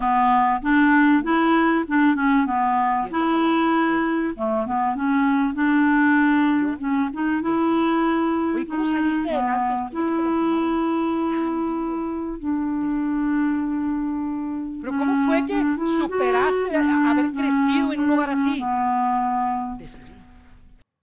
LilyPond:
\new Staff \with { instrumentName = "clarinet" } { \time 4/4 \tempo 4 = 97 b4 d'4 e'4 d'8 cis'8 | b4 e'2 a8 b8 | cis'4 d'2 cis'8 dis'8 | e'2 dis'4 b4 |
e'1 | d'1 | cis'4 d'8 e'8 fis'4 d'4 | cis'4 d'8 cis'8 b2 | }